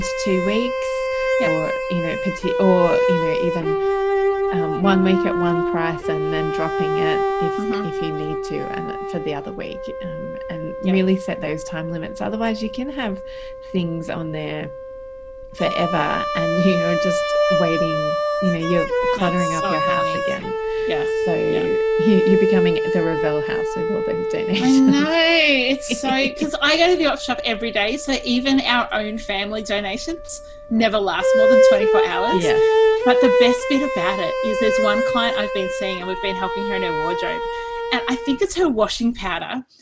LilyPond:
\new Staff \with { instrumentName = "violin" } { \time 4/4 \tempo 4 = 50 c''2 b'4 g'4 | f'4 g'2. | c''1~ | c''4 d''2~ d''8 cis''16 b'16 |
cis''4 a'2.~ | a'4 d''2.~ | d''2 c''8 a'16 ais'16 a'8 b'8 | c''2 ais'2 | }